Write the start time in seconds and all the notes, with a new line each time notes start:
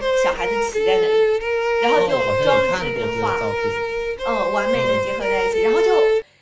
0.00 C5
0.37 A#4
0.73 A4
1.39 A#4
2.08 C5
2.79 A#4
4.18 C5
5.20 A#4
5.53 A4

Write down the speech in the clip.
小孩子骑在那里，然后就装置跟画照片，嗯，完美的结合在一起。然后就，